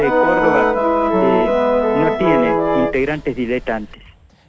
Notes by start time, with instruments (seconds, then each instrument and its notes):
0.00 bassoon B3, saxophone D#4, flute B4, clarinet F#5
0.38 bassoon A3
0.74 bassoon G#3, saxophone E4, clarinet E5
1.09 bassoon F#3, flute A4
1.44 bassoon G#3, saxophone B3, flute B4
1.81 flute A4
2.18 bassoon E3, saxophone E4, flute G#4
2.56 clarinet D5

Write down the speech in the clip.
de Córdoba no tiene integrantes diletantes.